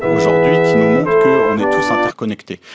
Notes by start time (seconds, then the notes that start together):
0.00 E3 B3 G#4 E5
1.03 A3 E4 A4 C5
1.58 B3 D4 G4 D5
1.87 F4